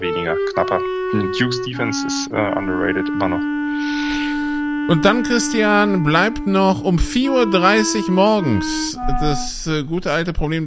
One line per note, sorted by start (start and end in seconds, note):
0.00 0.26 A4
0.26 0.52 G4
0.52 1.67 F#4
1.71 2.28 C#4
2.29 7.19 D4
7.21 8.33 E4
8.33 8.91 D#4
8.92 9.49 B3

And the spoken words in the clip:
weniger, knapper. Duke's Defense ist äh, underrated immer noch. Und dann, Christian, bleibt noch um 4.30 Uhr morgens das äh, gute alte Problem